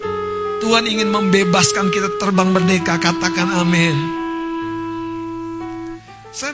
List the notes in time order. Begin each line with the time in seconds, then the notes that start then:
0.00 G#4
0.92 A4
1.38 G#4
2.30 F#4
2.75 E4